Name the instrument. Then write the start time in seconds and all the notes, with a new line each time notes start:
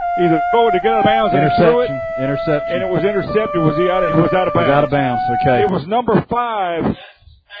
flute
0.00 F5
0.82 G5
1.23 F5
1.64 E5
3.26 D5
4.89 F#5